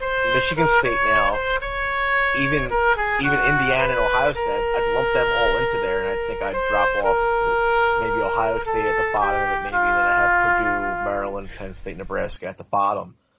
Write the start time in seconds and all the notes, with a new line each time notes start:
0.00 C5
0.56 A#4
0.83 C#5
1.32 C5
1.60 C#5
2.70 A#4
2.96 G#4
3.23 F#4
3.77 B4
4.35 A#4
6.52 C5
7.03 A#4
8.66 A4
9.20 G4
9.71 F4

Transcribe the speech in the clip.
Michigan State now, even even Indiana and Ohio State, I'd, I'd lump them all into there, and I think I'd drop off maybe Ohio State at the bottom of it, maybe then I have Purdue, Maryland, Penn State, Nebraska at the bottom.